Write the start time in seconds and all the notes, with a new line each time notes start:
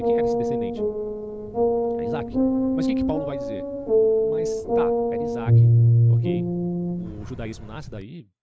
0.00 A#3
0.75 G#3
1.54 A#3
2.34 C4
3.10 C#4
3.86 A3
4.68 A#3
5.45 A#2
6.23 F3